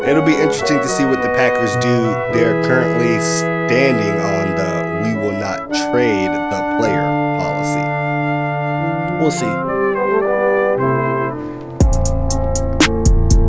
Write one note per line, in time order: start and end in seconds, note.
0.00 0.31 A#3
0.00 0.58 C#4
0.00 0.30 C#5
0.00 0.57 F#5
0.30 0.59 G#3
0.30 0.58 B4
0.57 0.86 A#3
0.57 2.30 F#4
0.57 0.88 C#5
0.57 0.86 E5
0.86 1.14 F#3
0.86 1.16 A#4
0.86 2.00 D#5
1.17 1.72 B3
1.17 5.11 B4
1.72 2.29 B2
2.03 5.70 E5
2.30 5.12 E3
2.30 5.12 G#4
5.11 5.68 C#4
5.11 5.69 E4
5.11 9.63 A4
5.68 6.81 D4
5.68 9.37 D4
5.68 6.83 F#5
6.83 8.79 D3
6.83 9.66 F5
8.79 9.06 E3
9.06 9.63 F3
9.39 9.94 C4
9.63 10.76 G3
9.63 11.33 G4
9.63 9.94 D5
9.94 10.08 B3
9.94 10.21 C5
10.09 10.23 A3
10.21 10.80 B3
10.21 10.77 D5
10.76 11.33 C3
10.76 11.37 E4
10.76 11.35 C5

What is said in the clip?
It'll be interesting to see what the Packers do. They're currently standing on the we will not trade the player policy. We'll see.